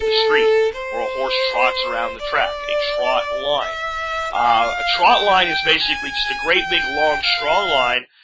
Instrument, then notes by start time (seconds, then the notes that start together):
violin
0.00 A4
0.73 C5
2.19 D5
3.60 E5
4.34 F5
5.05 G5
5.79 G#5
6.54 G5
7.23 F5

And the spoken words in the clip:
the street, or a horse trots around the track. A trot line. Uh, a trot line is basically just a great big long strong line